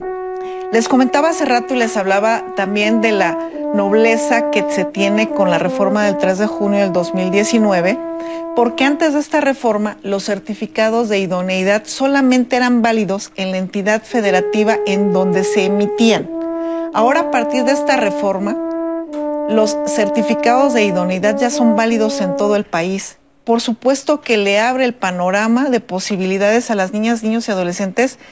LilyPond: \new Staff \with { instrumentName = "horn" } { \time 4/4 \tempo 4 = 85 fis'1 | e'4 d'2 e'8 d'8 | c'8 d'8 e'2.~ | e'4 dis'2.~ |
dis'1 | gis'2. e'4 | d'2 e'4 d'4~ | d'2 cis'8 d'8 cis'4 | }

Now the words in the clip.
Les comentaba hace rato y les hablaba también de la nobleza que se tiene con la reforma del 3 de junio del 2019, porque antes de esta reforma los certificados de idoneidad solamente eran válidos en la entidad federativa en donde se emitían. Ahora, a partir de esta reforma, los certificados de idoneidad ya son válidos en todo el país. Por supuesto que le abre el panorama de posibilidades a las niñas, niños y adolescentes